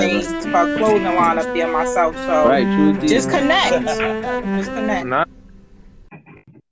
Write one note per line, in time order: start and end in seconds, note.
0.00 0.21 F4
0.24 0.43 E4
0.43 0.83 D4
0.83 1.26 E4
1.28 2.12 B3
2.13 2.54 C4
2.54 2.96 G3
2.97 3.38 C3
3.38 3.59 C4
3.60 3.81 B3
3.82 4.23 A3
4.23 4.43 B3
4.43 4.64 G3
4.65 5.07 C4